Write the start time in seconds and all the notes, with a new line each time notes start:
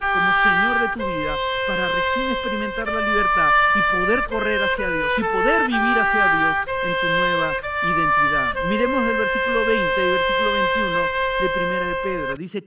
0.00 G4
0.98 C5
2.85 D5
4.30 C5
4.77 B4
5.21 A4
5.71 G4
6.67 C5
7.62 D5
8.55 C5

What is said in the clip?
como Señor de tu vida para recién experimentar la libertad y poder correr hacia Dios y poder vivir hacia Dios en tu nueva identidad. Miremos el versículo 20 y versículo 21 de Primera de Pedro. Dice,